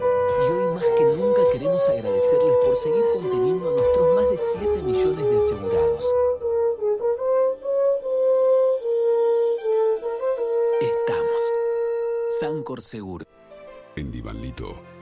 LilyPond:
\new Staff \with { instrumentName = "horn" } { \time 4/4 \tempo 4 = 150 b'2 ais'4 b'4 | cis''4 b'2 ais'4 | fis'4 b'2 ais'8 gis'8 | fis'4 gis'4 ais'4 b'4 |
ais'4 gis'8 ais'8 c''4 cis''4 | c''2 ais'2 | a'4 ais'8 c''8 ais'2~ | ais'1 | }